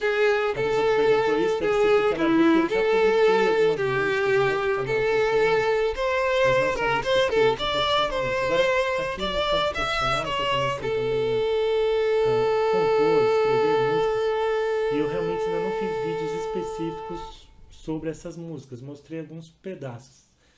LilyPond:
\new Staff \with { instrumentName = "violin" } { \time 4/4 \tempo 4 = 111 gis'4 a'2 gis'4 | e'4 a'2 g'4~ | g'4 a'2 c''4~ | c''8 ais'8 c''8 a'8 d''4 c''4~ |
c''4 d''4 e''4 cis''4 | a'1~ | a'1~ | a'1 | }